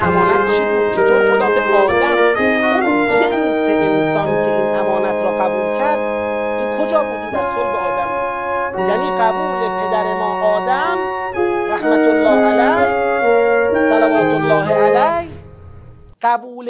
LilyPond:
<<
  \new Staff \with { instrumentName = "trumpet" } { \time 4/4 \tempo 4 = 127 c''2 ais'4 c''4 | d''4 dis''4 f''4 g''4~ | g''4 gis''2.~ | gis''1~ |
gis''2~ gis''8 ais''4.~ | ais''1 | gis''4 fis''2 f''4~ | f''4 g''2 dis''4 | }
  \new Staff \with { instrumentName = "horn" } { \time 4/4 gis'2 ais'4 gis'8 g'8 | f'4 dis'4 ais'2~ | ais'4 c''2.~ | c''2.~ c''8 cis''8~ |
cis''1~ | cis''1~ | cis''4 dis''2 cis''4~ | cis''2 c''8 ais'8 c''4 | }
  \new Staff \with { instrumentName = "trombone" } { \time 4/4 f'4 dis'2. | ais8 ais'8 gis'8 fis'8 f'8 d'8 dis'4~ | dis'1~ | dis'2.~ dis'8 f'8~ |
f'2~ f'8 fis'4.~ | fis'1 | gis'4 ais'4 gis'2 | ais'2 gis'8 g'8 gis'4 | }
  \new Staff \with { instrumentName = "tuba" } { \time 4/4 f8 g8 gis4 g4 gis4 | ais4 c'4 d'8 ais8 dis'4 | dis4 gis2.~ | gis2.~ gis8 cis'8~ |
cis'2~ cis'8 fis4.~ | fis2. fis'4 | f'4 dis'4 c'4 cis'4 | ais4 dis'4 dis4 gis4 | }
>>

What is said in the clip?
امانت چی بود؟ چطور خدا به آدم اون جنس انسان که این امانت را قبول کرد این کجا بود؟ این در صلب آدم بود. یعنی قبول پدر ما آدم رحمت الله علیه صلوات الله علیه قبول